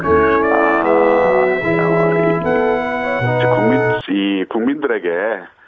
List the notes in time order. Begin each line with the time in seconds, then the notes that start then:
0.00 A3 C#4 E4 C#5
0.42 D5
0.80 G#3 B3 E5
1.21 F#3 F#4
1.60 E3 E4 G#4
2.41 B3 A4 F#5
2.80 B4
3.03 C#5
3.20 B2 D#4 B4
3.61 A4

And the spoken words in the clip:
음. 아, 어, 국민 이 국민들에게